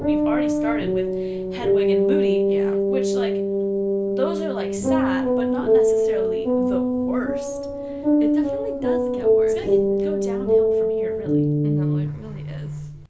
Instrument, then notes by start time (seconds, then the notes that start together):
tuba
0.00 D4
0.81 F#3
1.63 G3
4.84 C4
5.23 B3
5.64 A3
6.45 B3
7.24 C#4
8.03 D4
8.42 C#4
8.82 B3
9.22 A3
9.66 G3
10.45 A3
11.25 D3